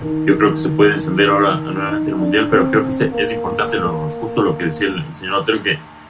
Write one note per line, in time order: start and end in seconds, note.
0.00 1.87 D#3
1.87 2.18 D#4
2.18 2.49 D4
2.50 3.11 C4
3.11 4.99 A#3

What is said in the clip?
Yo creo que se puede encender ahora nuevamente en el mundial, pero creo que es importante lo, justo lo que decía el, señor Otero, que